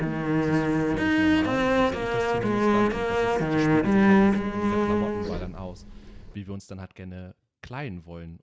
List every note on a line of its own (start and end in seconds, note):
0.00 0.97 D#3
0.97 1.45 D#4
1.45 1.92 C4
1.92 2.41 A#3
2.43 2.91 G#3
2.91 3.39 A#3
3.39 3.84 D#3
3.84 4.33 G3
4.35 5.32 G#3